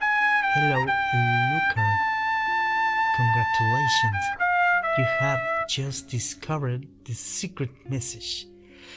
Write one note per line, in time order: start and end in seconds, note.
0.00 0.42 G#5
0.42 0.74 G5
0.74 0.85 A#5
0.86 1.74 G5
1.76 4.12 A5
4.12 4.35 G5
4.39 4.82 F5
4.82 5.70 E5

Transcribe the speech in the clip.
Hello, Looker. Congratulations. You have just discovered the secret message.